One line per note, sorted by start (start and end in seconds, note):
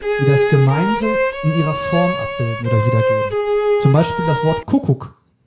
0.01 0.67 G#4
0.69 1.01 A#4
1.01 1.32 C5
1.32 2.64 C#5
2.64 3.30 C5
3.30 3.96 G#4
3.96 4.62 A#4